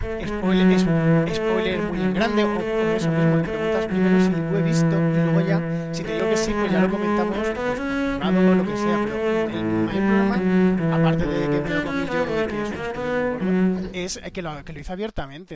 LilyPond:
\new Staff \with { instrumentName = "cello" } { \time 4/4 \tempo 4 = 139 a8 gis8 fis4 e4 a4 | gis8 fis8 gis4 a4 e4 | a4 fis4 e2~ | e2 a4 gis8 fis8 |
gis4 a8 b8 cis'4 fis4 | gis4 a4 a,4 g4 | fis4 e4 d4 d'8 cis'8 | b8 a8 gis8 ais8 b4 fis4 | }